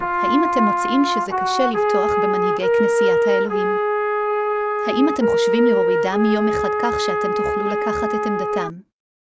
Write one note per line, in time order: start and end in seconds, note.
0.00 1.29 F4
1.31 1.74 F#4
1.74 2.60 G#4
2.61 3.48 A#4
3.49 5.20 G#4
5.20 6.07 A#4
6.11 8.70 G#4